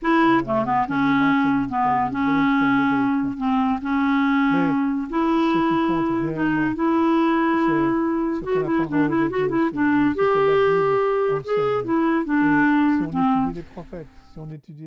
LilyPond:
\new Staff \with { instrumentName = "clarinet" } { \time 4/4 \tempo 4 = 142 e'4 a8 b8 cis'2 | b4 cis'2. | c'4 cis'2. | e'2. dis'4 |
e'1 | fis'8 e'8 d'8 e'8 fis'8 e'8 d'4 | g'2. gis'4 | e'4 d'2 c'4 | }